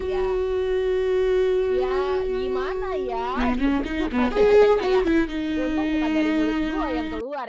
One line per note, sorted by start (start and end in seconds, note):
0.00 3.35 F#4
3.35 3.58 B3
3.58 3.82 C#4
3.84 4.08 D#4
4.11 4.31 B3
4.31 4.79 G#4
4.80 5.04 F#4
5.04 5.28 E4
5.28 7.20 D#4